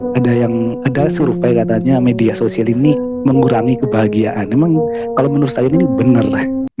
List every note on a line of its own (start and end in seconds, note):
0.00 0.95 B3
0.97 1.89 F3
1.89 2.83 F#3
2.83 3.31 B3
3.33 3.80 A#3
3.80 4.73 G#3
4.73 5.68 A#3
5.71 6.67 C4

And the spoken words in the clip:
ada yang ada survei katanya media sosial ini mengurangi kebahagiaan. Emang kalau menurut saya ini benar.